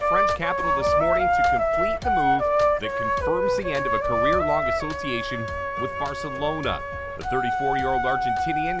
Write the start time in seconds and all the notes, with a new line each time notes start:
0.00 D5
0.41 C#5
0.81 D5
1.00 E5
1.19 F5
1.59 E5
2.03 F#5
2.39 D5
2.81 C#5
3.21 B4
3.63 C#5
4.01 D5
4.39 E5
4.79 C#5
7.21 F#5